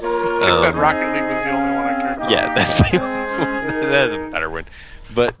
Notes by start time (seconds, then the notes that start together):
0.00 A#3 F4 A#4 C#5
0.70 C4 D#4 G#4 D#5
1.43 C#4 F5
1.81 C4
2.17 A#3 D#4 G4 D#5
2.88 G#3 C4 G#4 C5
3.29 C#4
3.59 D#3 D#4 A#4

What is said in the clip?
Like I said, Um, Rocket League was the only one I cared about. Yeah, that's the only one. That's a better one. But